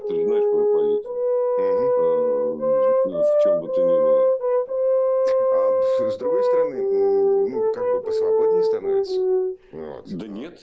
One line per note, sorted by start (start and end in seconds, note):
0.00 1.03 G#4
1.04 2.59 B4
2.59 3.10 C5
3.11 3.63 D5
3.65 4.40 C5
4.40 4.66 B4
4.68 6.20 C5
6.20 6.72 B4
6.73 7.51 G4
7.52 7.76 A4
7.76 8.02 B4
8.03 8.81 A4
8.82 9.06 G4
9.06 9.57 F#4